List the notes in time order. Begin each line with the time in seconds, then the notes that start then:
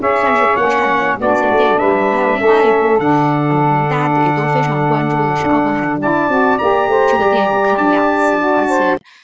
0.00 C#4 G#4 C#5 E5
0.56 A#3 C#4 F#5
1.17 B3 D4 F#4 D5
1.51 A3
1.78 G3 B4 E5
2.39 A3 C#4 A4
2.98 D3 D4 F#5
5.42 D4
6.00 E4 D5 A5
6.28 C4 F#4
6.58 A#3 G4 A#5
6.87 A3 C5
7.18 G3 D5
7.77 D4 A5
8.38 F#4
8.67 C5